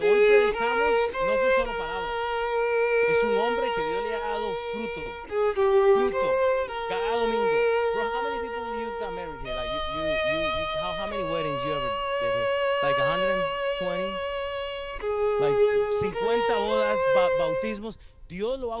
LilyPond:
\new Staff \with { instrumentName = "violin" } { \time 4/4 \tempo 4 = 108 gis'4 ais'4 c''4 ais'4~ | ais'1~ | ais'4. gis'8 g'4 c''4 | ais'1~ |
ais'4 dis''2. | cis''1~ | cis''2. gis'4~ | gis'4 ais'4 c''2 | }